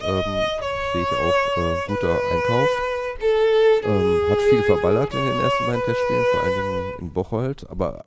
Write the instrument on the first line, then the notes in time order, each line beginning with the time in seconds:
violin
0.00 D#5
0.61 C#5
1.88 B4
3.20 A4
3.82 G#4
5.11 C#5
5.73 B4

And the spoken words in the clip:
ähm, sehe ich auch äh, guter Einkauf. Ähm, hat viel verballert in den ersten beiden Testspielen, vor allen Dingen in Bocholt. Aber,